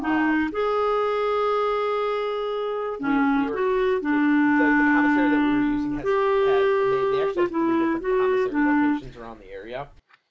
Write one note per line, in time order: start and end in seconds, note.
0.00 0.50 D#4
0.52 2.99 G#4
2.99 3.49 C#4
3.53 4.01 F#4
4.01 6.01 D4
6.02 7.35 G4
7.35 7.47 F4
7.50 8.00 E4
8.00 8.49 F#4
8.49 8.99 D4